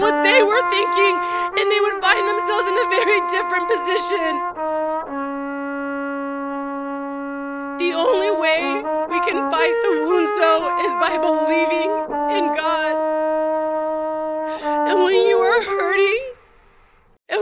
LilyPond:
\new Staff \with { instrumentName = "trombone" } { \time 4/4 \tempo 4 = 119 d'4 f'2 g'4 | f'1~ | f'4 dis'4 cis'2~ | cis'1 |
dis'4 cis'8 dis'8 f'8 cis'8 ais'4 | gis'4 f'4 dis'2 | d'4 dis'2.~ | dis'4 d'4 ais4 g'4 | }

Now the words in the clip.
what they were thinking, then they would find themselves in a very different position. The only way we can fight the wounds, though, is by believing in God. And when you are hurting and